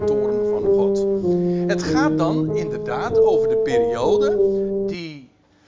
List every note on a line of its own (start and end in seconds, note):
0.00 0.62 G#3
0.62 1.22 G3
1.22 1.84 F3
1.85 2.47 D#3
2.47 3.09 G#3
3.10 3.70 A3
3.70 4.00 A#3
4.03 4.34 G#3
4.35 4.95 G3